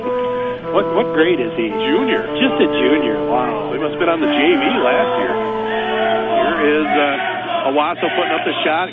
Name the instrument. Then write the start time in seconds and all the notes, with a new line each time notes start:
bassoon
0.00 B3
0.61 E3
1.68 A3
2.24 D3
4.18 D4
4.46 C#4
4.77 B3
5.26 A3
6.42 G#3